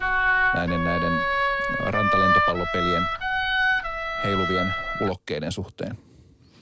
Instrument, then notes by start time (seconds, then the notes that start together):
oboe
0.00 F#4
0.66 C#5
1.92 D5
2.54 E5
3.20 F#5
3.83 E5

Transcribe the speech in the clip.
näiden, näiden rantalentopallopelien heiluvien ulokkeiden suhteen.